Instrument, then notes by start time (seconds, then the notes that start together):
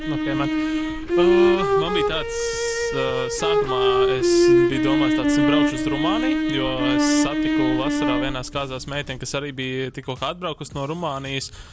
viola
0.00 D#4
1.09 F4
1.57 G4
1.86 G#4
2.14 A#4
3.39 G#4
3.66 G4
4.20 F4
4.72 D#4
5.21 D4
5.72 D#4
6.78 D4
7.29 D#4
7.83 D4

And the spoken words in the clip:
Ah, okay, man. Uh, man bija tāds, uh, sākumā es biju domājis, tāds, nu, braukšu uz Rumāniju, jo es satiku vasarā vienā kāzās meiteni, kas arī bija tikko atbraukusi no Rumānijas,